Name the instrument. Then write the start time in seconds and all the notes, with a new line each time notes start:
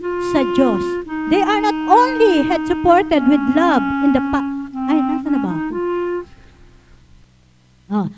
clarinet
0.00 F4
1.05 D#4
3.13 C#4
4.71 C4
5.22 C#4
5.46 D#4
5.70 F4